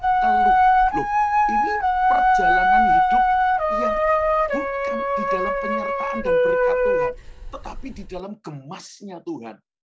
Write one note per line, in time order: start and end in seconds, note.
0.00 0.90 F#5
0.91 1.80 G#5
1.80 3.59 F#5
3.59 4.48 D#5
4.49 6.24 C#5
6.24 7.13 B4